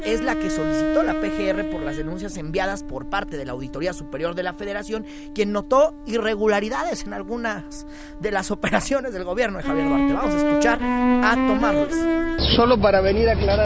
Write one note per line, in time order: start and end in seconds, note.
0.00 2.26 D#4
2.26 9.62 D4
9.63 10.19 C#4
10.22 10.78 D4
10.79 11.33 B3
11.33 11.59 C4
11.59 11.88 D4
11.89 12.46 E4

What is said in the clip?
es la que solicitó la PGR por las denuncias enviadas por parte de la Auditoría Superior de la Federación, quien notó irregularidades en algunas de las operaciones del gobierno de Javier Duarte. Vamos a escuchar a Tomás Ruiz. Solo para venir a aclarar